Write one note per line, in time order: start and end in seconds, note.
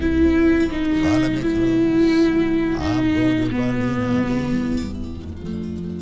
0.00 0.70 E4
0.71 1.40 D#4
1.42 2.80 E4
2.80 3.49 D#4
3.50 4.90 B3